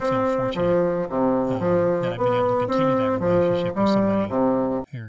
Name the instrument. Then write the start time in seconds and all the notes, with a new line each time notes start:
bassoon
0.00 C4
0.55 F3
1.09 C3
1.59 F3
2.17 B3
2.67 C4
3.19 F3
3.74 G3
4.28 C3